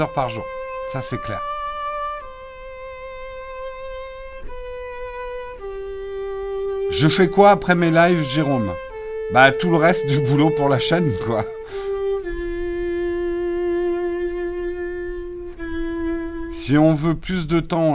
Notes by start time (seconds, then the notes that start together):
0.00 C5
1.09 D5
2.21 C5
4.47 B4
5.59 G4
7.79 C5
8.90 A4
11.70 G4
12.23 F4
15.57 E4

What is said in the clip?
heures par jour. Ça, c'est clair. Je fais quoi après mes lives, Jérôme? Bah, tout le reste du boulot pour la chaîne, quoi. Si on veut plus de temps